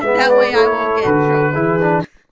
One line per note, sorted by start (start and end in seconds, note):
0.00 0.52 G#3
0.00 0.53 B3
0.00 0.52 B4
0.00 0.25 E5
0.28 0.54 D5
0.52 1.02 A3
0.52 1.02 E4
0.52 1.52 A4
0.52 1.05 C#5
1.02 1.54 D3
1.02 1.53 F#4
1.02 2.04 B4
1.52 2.04 E3
1.52 1.80 E4
1.52 2.02 G#4
1.80 2.04 D4